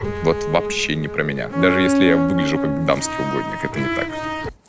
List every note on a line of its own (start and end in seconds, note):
0.02 1.50 G#3
1.50 2.97 C#4
2.97 3.72 D#4
3.75 4.10 E4
4.10 4.47 D#4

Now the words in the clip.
Вот вообще не про меня. Даже если я выгляжу как дамский угодник, это не так.